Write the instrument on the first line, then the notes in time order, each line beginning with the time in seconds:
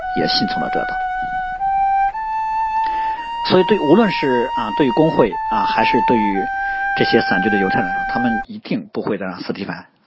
flute
0.00 F#5
1.58 G5
2.12 A5
3.16 A#5
5.30 A5
6.33 G5